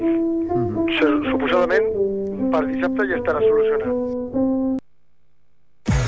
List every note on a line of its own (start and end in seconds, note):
0.00 0.48 E4
0.48 0.72 F4
0.75 0.97 E4
0.97 1.21 D4
1.24 1.46 C4
1.46 1.70 B3
1.70 1.94 A3
1.94 2.38 G3
2.38 3.10 C4
3.13 3.36 B3
3.38 3.83 A3
3.83 4.31 B3
4.32 4.79 C4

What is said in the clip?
Mhm. -huh. Suposadament, per dissabte ja estarà solucionat.